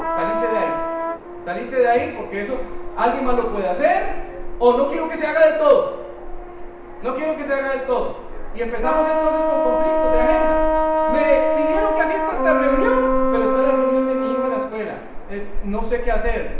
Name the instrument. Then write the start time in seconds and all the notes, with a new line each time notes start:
trombone
0.00 E4
1.18 F4
8.82 D#4
12.36 C4